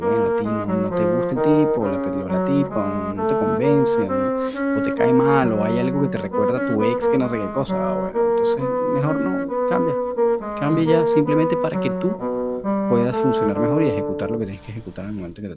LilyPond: \new Staff \with { instrumentName = "bassoon" } { \time 4/4 \tempo 4 = 133 ais4 gis8 fis8 f4 dis4 | cis4 fis4 gis4 a4 | ais4 c'4 cis'4 ais4 | fis2 b8 cis'8 b8 ais8 |
gis4 fis4 ais4 b4 | cis'4 b4. ais8 gis4 | ais4 b4 fis4 b,4 | g4 a4 d2 | }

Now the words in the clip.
bueno, a ti no, no te gusta el tipo o la, la tipa o no, te convence o, te cae mal o hay algo que te recuerda a tu ex que no sé qué cosa. Ah, bueno, entonces mejor no, cambia. Cambia ya simplemente para que tú puedas funcionar mejor y ejecutar lo que tienes que ejecutar en el momento que te